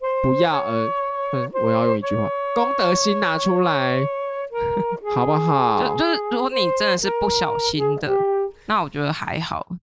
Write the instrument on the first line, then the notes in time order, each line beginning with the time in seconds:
saxophone
0.00 C5
0.49 C#5
1.52 C5
2.00 C#5
4.50 A#4
5.00 G#4
6.50 C5
7.01 A#4
7.74 G#4
8.03 G4